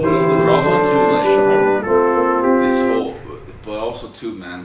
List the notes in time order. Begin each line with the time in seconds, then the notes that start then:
0.00 E3 E4 G4 C5
0.61 F#3 D4 A4
1.22 G3 G4 B4
1.82 A3 C4 F4 A4
2.14 A#3
2.42 C4 G4